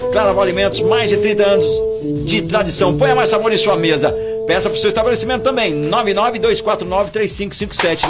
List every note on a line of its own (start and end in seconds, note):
0.00 0.75 B3
0.77 1.00 A3
1.00 1.50 G#3
1.50 2.00 A3
2.00 2.25 D3
2.25 2.49 E3
2.49 2.75 F#3
2.79 2.99 D3
2.99 7.03 A3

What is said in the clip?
Claraval Alimentos, mais de 30 anos de tradição. Ponha mais sabor em sua mesa. Peça pro seu estabelecimento também. 992493557.